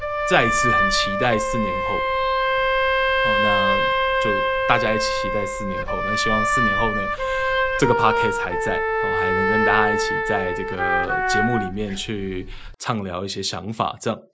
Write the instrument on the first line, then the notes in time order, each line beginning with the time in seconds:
oboe
0.00 D5
1.29 C5
5.86 D5
7.17 C5
7.82 A#4
8.49 A4
10.77 G4
11.07 F#4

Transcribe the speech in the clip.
再一次很期待四年后。哦，那就大家一起期待四年后。那希望四年后呢，这个 podcast 还在，哦，还能跟大家一起在这个节目里面去 畅聊一些想法，这样。